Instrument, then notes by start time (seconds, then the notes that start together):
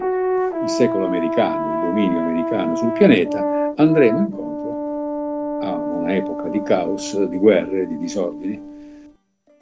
horn
0.00 F#4
0.51 E4
3.23 D4
3.80 E4
4.31 D4